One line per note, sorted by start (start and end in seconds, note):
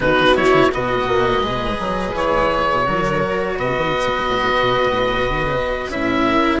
0.00 0.71 B2
0.00 0.34 D#4
0.00 0.72 F#4
0.00 0.36 B4
0.34 0.70 E4
0.34 0.72 C#5
0.71 1.07 B3
0.71 1.42 F#4
0.71 2.86 B4
0.71 2.16 D#5
1.07 1.42 A#3
1.42 1.78 G#3
1.42 2.85 G#4
1.79 2.12 F#3
2.12 2.84 E3
2.12 3.59 C#5
2.85 3.57 F#3
2.85 5.89 F#4
2.85 3.56 A#4
3.56 5.89 B3
3.56 6.24 B4
3.56 5.91 D#5
5.89 6.59 C#4
5.89 6.59 E4
5.89 6.59 E5
6.25 6.59 A#4